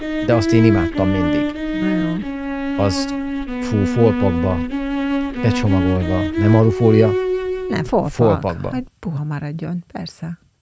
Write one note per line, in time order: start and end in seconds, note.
0.00 0.29 D#4
0.29 0.92 E4
0.93 1.54 D4
1.54 2.17 D#4
2.22 3.47 C#4
3.47 4.69 B3
4.69 5.33 C#4
5.34 5.66 B3
5.66 5.97 C#4
6.01 6.32 D#4
6.32 6.61 E4
6.61 7.88 F#4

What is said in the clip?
de azt én imádtam mindig. Na jó. Azt fú, folpakba, becsomagolva, nem alufólia, nem, folpak. Folpakba. Hogy puha maradjon, persze.